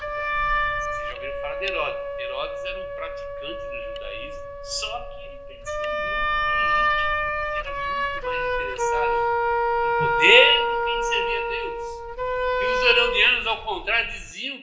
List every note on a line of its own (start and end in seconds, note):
0.00 1.13 D5
1.13 5.66 C#5
5.66 7.64 D5
7.65 8.21 C#5
8.22 8.77 B4
8.77 12.16 A#4
12.16 13.30 B4